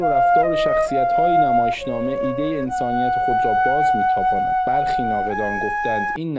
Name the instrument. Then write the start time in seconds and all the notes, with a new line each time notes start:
flute
0.00 F5
0.43 D#5
0.87 F5
1.78 C#5
2.65 F#5
5.29 G#5